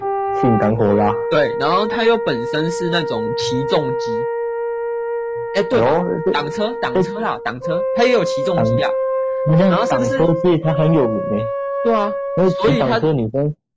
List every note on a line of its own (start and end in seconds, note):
0.00 0.74 G4
0.75 7.59 A#4
7.61 10.62 C5
10.62 12.89 C#5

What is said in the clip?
性感火辣。对，然后他又本身是那种骑重机，哎，对，挡车挡车啦，挡车，他也有骑重机啊。然后挡车界他很有名诶。对啊，所以挡车女生